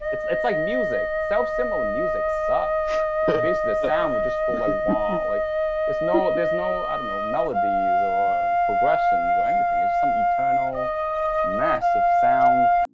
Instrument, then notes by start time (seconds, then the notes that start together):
flute
0.00 D#5
7.52 F5
10.72 D#5
11.80 F5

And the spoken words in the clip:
It's it's like music. Self-similar music sucks. Basically, the sound would just go like wow, like there's no there's no i don't know melodies or progressions or anything it's just some eternal mess of sound